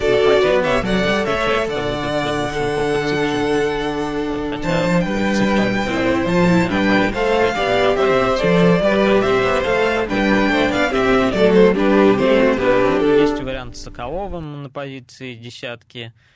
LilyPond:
<<
  \new Staff \with { instrumentName = "violin" } { \time 4/4 \tempo 4 = 143 d''4. e''8 fis''4 e''4 | fis''1~ | fis''2. a''4 | g''2. a''4 |
g''4 f''2 e''4 | d''2 e''4 f''4 | g''4. f''8 e''4 d''8 c''8 | b'4 c''4 b'4 a'4 | }
  \new Staff \with { instrumentName = "violin" } { \time 4/4 a'4 b'8 cis''8 d''4 cis''4 | d''2 a'2~ | a'2. c''4 | b'2 c''2 |
b'4 c''4 d''4 c''4~ | c''4 b'4 c''2 | b'4 c''8 d''8 g'4 a'4 | g'4. fis'8 g'2 | }
  \new Staff \with { instrumentName = "viola" } { \time 4/4 fis'4. g'8 a'2~ | a'2 d'2~ | d'1~ | d'2 e'4 f'8 e'8 |
d'4 a'4 g'2 | a'4 g'2 a'4 | d'2 c'4 a4 | d'4 c'4 d'2 | }
  \new Staff \with { instrumentName = "cello" } { \time 4/4 d'8 cis'8 b4 fis8 g8 a4 | d1~ | d2. e8 f8 | g2 c'4 f4 |
g4 a4 b4 c'4 | f4 g4 c'8 b8 a4 | g4 a8 b8 c'4 fis4 | g4 a4 b8 c'8 d'4 | }
>>